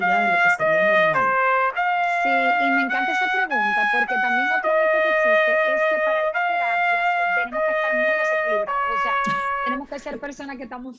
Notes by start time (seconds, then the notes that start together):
0.00 F5
0.59 D#5
1.14 C5
1.75 F5
2.89 F#5
3.49 G#5
4.07 F#5
4.63 D#5
6.34 F5
7.52 D#5
8.66 C#5